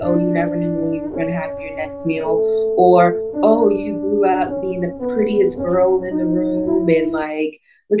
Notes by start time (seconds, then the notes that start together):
0.02 D4
1.14 C#4
2.23 A3
3.33 D4
4.47 C#4
4.99 B3
5.57 C#4
6.10 D#4
6.66 E4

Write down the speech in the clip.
Oh, you never knew when you were going to have your next meal. Or, oh, you grew up being the prettiest girl in the room and like, look